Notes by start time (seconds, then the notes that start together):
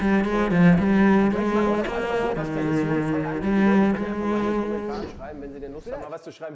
0.00 G3
0.24 G#3
0.51 F3
0.78 G3
1.31 G#3
1.86 A#3
2.36 D#3
3.41 G3
3.95 G#3